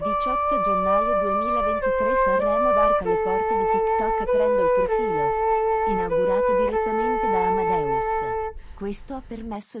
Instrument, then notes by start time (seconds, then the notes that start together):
flute
0.00 D5
1.81 C5
2.40 D5
3.04 A4
4.26 B4
4.87 A4
6.09 B4
6.71 A4